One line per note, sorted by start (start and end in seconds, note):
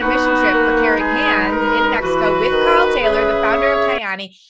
0.00 0.52 B3
0.00 1.99 D#4
0.00 0.97 F#4
0.00 2.99 B4
0.52 0.98 A#3
0.98 1.98 G#3
0.98 1.48 G#4
1.51 2.01 A#4
1.99 2.49 E3
1.99 2.99 F#4
1.99 3.51 B4
2.49 2.99 D#3
2.99 3.98 C#3
2.99 3.98 G#4
2.99 3.98 E5
3.51 3.98 C#5